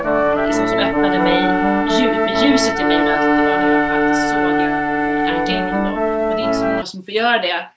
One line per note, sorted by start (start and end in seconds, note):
0.00 0.47 D3
0.00 0.23 A3
0.00 0.36 F#4
0.00 0.35 D5
0.27 0.72 D4
0.35 0.47 G4
0.35 0.92 E5
0.48 0.91 A2
0.48 6.60 A4
0.72 0.92 C#4
0.91 1.13 D3
0.91 2.28 D4
0.91 1.85 F#5
1.16 1.39 E3
1.39 1.61 F#3
1.61 1.83 G3
1.85 2.30 A3
1.85 2.73 E5
2.29 2.76 A2
2.29 2.75 C#4
2.73 5.26 D3
2.73 6.39 D4
2.73 5.92 F#5
5.26 5.46 E3
5.46 5.69 F#3
5.70 5.93 G3
5.93 6.38 A3
5.93 6.82 E5
6.38 6.82 A2
6.38 6.82 C#4
6.60 6.82 G4